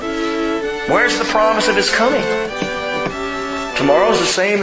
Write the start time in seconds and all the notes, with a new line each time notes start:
0.00 C#4 E4 A4 E5
0.61 D4 F#5
1.23 B3 B4 G5
1.85 A3 A4 C5 F#5
2.46 B3 G4 D5 G5
3.08 C#4 E5 A5
3.69 B3 F#4 D5